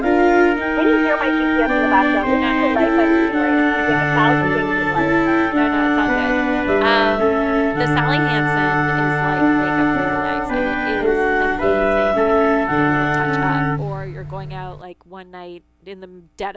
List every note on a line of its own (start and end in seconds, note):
0.00 0.56 D4
0.00 0.55 F4
0.00 1.68 A#4
0.00 0.55 F5
0.55 1.65 D#4
0.55 1.66 D#4
0.55 3.33 G5
1.66 2.21 B3
1.66 2.24 D4
1.66 2.22 D5
2.22 2.78 C4
2.22 2.77 D#4
2.22 2.75 C5
2.75 3.32 C#4
2.75 3.31 E4
2.75 6.05 A4
3.31 4.96 D4
3.31 3.87 D4
3.31 4.42 F#5
3.87 4.42 D3
4.42 4.97 F#3
4.42 5.24 A5
4.96 5.51 C#4
4.96 5.51 E4
5.24 5.52 G5
5.51 6.06 D4
5.51 7.17 D4
5.51 6.64 F#5
6.07 6.62 B3
6.07 7.18 B4
6.66 7.18 G3
6.66 7.74 E5
7.18 7.73 A3
7.18 7.74 C#4
7.18 10.48 A4
7.73 9.38 D3
7.73 12.13 D4
7.73 10.48 F#5
9.38 9.93 D4
9.94 10.49 C#4
10.48 10.99 B3
10.48 11.03 B4
10.48 11.03 G5
10.99 11.54 A3
10.99 11.58 F#4
10.99 11.59 F#5
11.58 12.14 G3
11.58 12.13 B4
11.58 12.67 E5
12.13 12.69 A3
12.13 12.68 C#4
12.13 13.81 A4
12.67 13.79 D3
12.67 13.25 D4
12.67 13.77 F#5
13.25 13.80 C#4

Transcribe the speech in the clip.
Can you hear my GPS in the background? This No, is no. the life I'm leading right now. Doing a thousand things at once. No, no, it's all good. Um, the Sally Hansen is like makeup for your legs, and it is amazing if you need a little touch up, or you're going out like one night in the dead